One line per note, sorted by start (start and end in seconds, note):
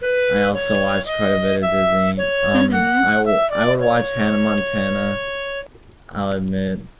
0.01 0.54 B4
0.54 1.05 C#5
1.05 1.59 D#5
1.61 2.15 E5
2.16 2.70 C#5
2.71 3.25 F#5
3.25 3.49 E5
3.49 3.76 D5
3.79 5.67 C#5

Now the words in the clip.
I also watched quite a bit of Disney. Um, Mhm. I, w- I would watch Hannah Montana. I'll admit